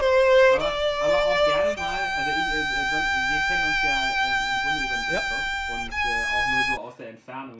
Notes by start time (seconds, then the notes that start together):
0.00 C5
0.60 D5
1.76 G5
5.91 G#5